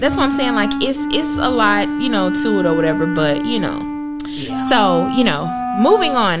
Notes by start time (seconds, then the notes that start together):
0.00 C#4
0.92 D4
4.45 C4
5.39 B3